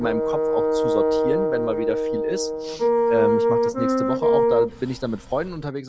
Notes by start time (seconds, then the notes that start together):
0.00 D#3
2.78 A#3
3.72 C4
4.19 A#3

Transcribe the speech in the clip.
meinem Kopf auch zu sortieren, wenn mal wieder viel ist. Ähm, ich mache das nächste Woche auch. Da bin ich dann mit Freunden unterwegs,